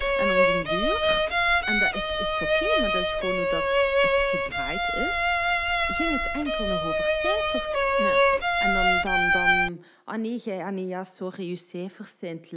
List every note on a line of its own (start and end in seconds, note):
0.00 0.65 C#5
0.65 1.29 D#5
1.30 1.62 F5
1.62 1.92 F#5
1.92 3.21 D#5
3.21 4.50 C#5
4.51 6.44 F5
6.45 7.74 D#5
7.74 8.38 C#5
8.41 9.05 F5
9.06 9.69 G5